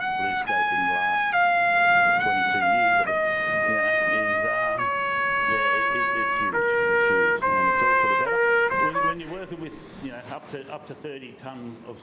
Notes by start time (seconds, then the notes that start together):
0.00 F#5
0.46 G#5
1.32 F5
2.19 F#5
2.61 F5
3.06 D#5
4.77 C#5
6.53 A#4
7.41 C5
8.26 A#4
8.70 C5
8.93 C#5